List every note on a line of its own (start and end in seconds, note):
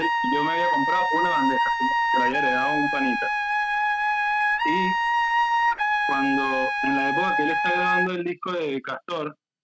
0.00 2.31 A#5
2.32 4.58 G#5
4.58 5.74 A#5
5.77 8.07 G#5